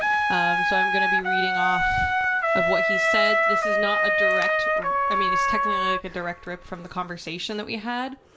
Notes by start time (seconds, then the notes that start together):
0.00 G#5
1.24 F#5
2.42 E5
3.62 D#5
4.83 C#5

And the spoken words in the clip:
Um, so I'm going to be reading off of what he said. This is not a direct. I mean, it's technically like a direct rip from the conversation that we had.